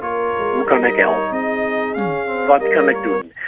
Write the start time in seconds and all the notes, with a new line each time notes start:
0.00 A#3 F4 A#4 C#5
0.37 G#3
0.66 G3 D#4 D#5
1.00 C#5
1.30 C4 G#4 D#5
1.94 C#4 F5
2.26 C4
2.57 G3 A#3 A#4 D#5
2.93 C#5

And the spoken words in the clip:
hoe kan ek help? Mm. Wat kan ek doen?